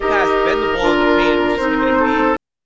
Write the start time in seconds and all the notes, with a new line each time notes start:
0.00 D#4 G4 A#4 D#5
0.79 D4 F4 A#4
1.56 C4 D#4 C5
1.99 A4